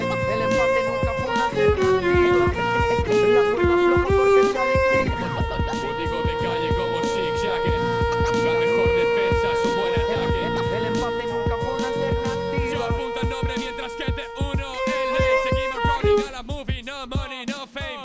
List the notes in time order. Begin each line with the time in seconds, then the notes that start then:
0.00 C5
1.26 A#4
1.54 G#4
1.77 F#4
2.02 F4
2.54 A#4
3.06 G#4
3.57 F4
4.06 G4
4.55 C5
5.07 A#4
14.74 C5
15.74 A#4
16.01 G#4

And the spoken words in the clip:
El, el empate nunca fue una alternativa. En la cuerda floja porque es adictiva. Código de calle como Chic Jagger. La mejor defensa es un buen ataque. El, el empate nunca fue una Yo alternativa. apunto el nombre mientras que te uno el ley. Seguimos rolling a la movie, no money, no fame.